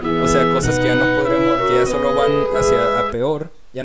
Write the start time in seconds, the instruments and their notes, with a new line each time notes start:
0.00 tuba E3, viola B3, horn G#4, oboe E5
0.61 tuba B2, viola D#4, horn B4, oboe F#5
1.24 tuba C#4, viola E4, oboe E5
1.57 viola F#4, horn A#4
1.85 tuba B3, horn B4, oboe D#5
1.92 viola G#4
2.18 tuba A3
2.52 tuba G#3, oboe E5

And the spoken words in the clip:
o sea, cosas que ya no podremos, que ya solo van hacia a peor, ya